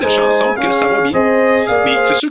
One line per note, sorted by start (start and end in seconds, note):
0.00 0.56 G#3
0.00 0.57 D#4
0.00 0.55 C5
0.00 0.56 G#5
0.56 1.11 C#4
0.56 1.13 C#4
0.56 1.11 G#4
0.56 1.11 F5
1.11 1.68 C4
1.11 2.20 G#4
1.11 1.66 C5
1.11 1.66 D#5
1.66 2.20 A#3
1.66 1.95 D5
1.66 2.20 F5
1.95 2.20 C5